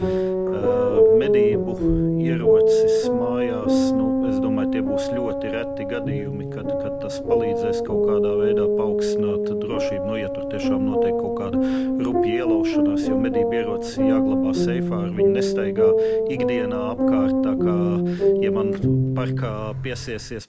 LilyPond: \new Staff \with { instrumentName = "tuba" } { \time 4/4 \tempo 4 = 99 fis4 b8 a8 gis8 fis8 e4 | a4 b4 c'2 | cis'2 cis4 cis'4 | ais4 gis2. |
cis'4. c'8 ais4 c'4 | f'8 e'8 d'8 c'8 ais4 c'4 | f4 g4 a4 b4 | c'4 f4 g4 c4 | }